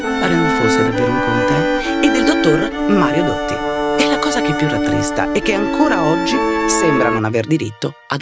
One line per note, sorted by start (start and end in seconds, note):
0.00 0.90 A3
0.00 0.92 C4
0.00 0.94 A4
0.00 0.90 F#5
0.91 1.82 B3
0.91 1.82 D4
0.91 1.82 B4
0.91 2.70 G5
1.82 2.72 C#4
1.82 2.70 E4
1.82 6.30 A4
2.70 5.39 D4
2.70 3.60 D4
2.70 5.40 F#5
3.60 4.50 D3
4.52 5.41 D4
5.40 6.32 C#4
5.40 7.19 E4
5.40 7.19 A5
6.30 7.19 A3
6.30 7.19 C#5